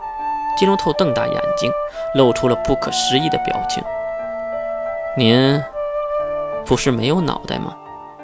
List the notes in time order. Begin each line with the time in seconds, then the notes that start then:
0.00 A5
0.94 D5
1.92 E5
2.86 F#5
3.82 E5
5.71 D5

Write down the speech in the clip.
金龙透瞪大眼睛，露出了不可思议的表情。您。不是没有脑袋吗？